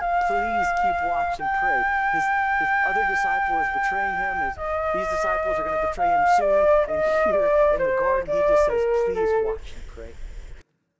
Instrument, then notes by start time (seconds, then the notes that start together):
flute
0.00 F5
1.39 G5
4.56 D#5
5.97 F5
6.40 D5
6.87 D#5
7.31 D5
7.78 C5
8.27 D5
8.68 A#4
9.14 A4